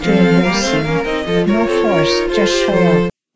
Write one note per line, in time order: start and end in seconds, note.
0.00 0.45 F3
0.00 0.44 C4
0.00 0.41 A4
0.00 1.03 F5
0.41 0.65 G3
0.41 0.61 A#3
0.41 0.60 A#4
0.60 0.84 A3
0.60 0.81 C4
0.60 0.81 C5
0.82 1.05 A#3
0.82 1.05 C#4
0.82 1.24 A#4
1.04 1.25 C4
1.04 1.25 D#4
1.04 1.45 D#5
1.25 1.47 F3
1.25 3.10 F4
1.25 1.47 A4
1.46 1.67 A#3
1.46 1.68 A#4
1.46 2.27 C#5
1.67 1.85 C4
1.67 1.87 A4
1.85 2.06 C#4
1.85 2.28 A#4
2.09 2.28 D#4
2.27 2.70 F4
2.27 2.51 A4
2.27 3.10 C5
2.51 2.72 G4
2.70 3.10 F3
2.70 3.10 A4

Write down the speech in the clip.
to embrace you. No force, just show up.